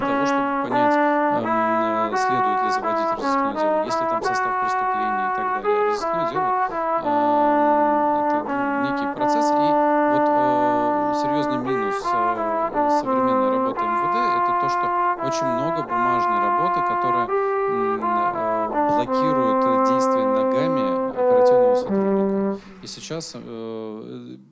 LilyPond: \new Staff \with { instrumentName = "trombone" } { \time 4/4 \tempo 4 = 85 cis'4 d'4 e'4 fis'4 | e'8 cis'8 dis'8 e'8 fis'2 | gis'8 e'8 fis'8 e'8 d'2 | cis'4 d'2.~ |
d'8 g'8 f'8 e'8 d'8 c'4 f'8~ | f'4. e'4 f'4.~ | f'8 g'4 f'8 e'8 d'8 c'4~ | c'2 b4 g4 | }